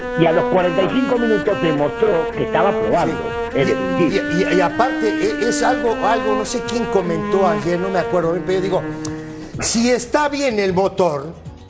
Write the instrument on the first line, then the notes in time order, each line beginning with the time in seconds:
cello
0.00 B3
0.60 C4
0.89 C#4
1.16 D4
1.49 C4
1.78 A#3
2.33 A3
2.96 A#3
3.52 C4
4.11 D4
4.70 D#4
5.27 D4
5.89 C4
6.46 A#3
7.04 G#3
7.63 A#3
8.23 D#3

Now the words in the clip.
Y a los 45 minutos te mostró que estaba probando. Es Y-. Y, y- y aparte, e- es algo, algo, no sé quién comentó ayer, no me acuerdo bien, pero yo digo, si está bien el motor,